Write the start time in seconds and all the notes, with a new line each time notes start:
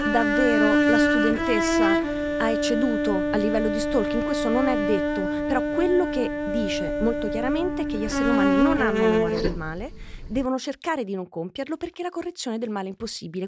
0.00 D4
1.36 E4
2.02 D4
8.11 C#4
8.76 A3